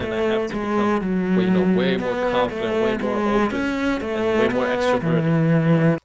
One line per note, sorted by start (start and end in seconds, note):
0.00 0.50 A3
0.53 1.01 G#3
1.01 1.99 F#3
1.99 2.49 B3
2.49 2.99 A3
3.00 3.50 G#3
3.50 4.00 C#4
4.00 4.50 A3
4.51 5.01 B3
5.01 5.98 E3